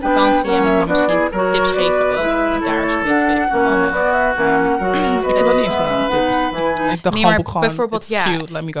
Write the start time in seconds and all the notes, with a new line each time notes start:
0.00 B3 D4 B4 G5
0.43 A#3 C#4 C#5 F#5
0.64 E5
0.86 B3 D4 F#4 D5
1.07 E4 G#4
1.31 F#3 F#4 A#4 C#5
1.73 B3 B4 D5
2.16 G#3 E4 E5
2.60 A3 A4 C#5
3.03 D4 F#5
3.48 A#3 C#4 F#4
3.69 C#5
3.91 B3 D5
4.12 E5
4.36 A#3 C#4 F#5
4.78 F#3 F#4 A#4
5.22 B3 B4 D#5
5.63 G#3 B3 E5
5.88 C#4
6.08 B3 D#4 F#5
6.50 E3 E4 G#5
6.74 D#4